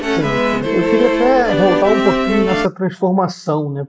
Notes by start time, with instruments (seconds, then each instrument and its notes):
0.00 cello A3, viola C#4, violin A4 F#5
0.19 cello G#3, viola B3, violin B4 E5
0.61 cello A3, viola E4, violin A4 C5
1.44 cello B3, viola D4, violin G4 D5
1.84 viola C4, cello C4, violin E5
2.27 cello A3, violin A4
2.47 viola D4, violin F5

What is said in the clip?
Sim, sim. Eu queria até voltar um pouquinho nessa transformação, né?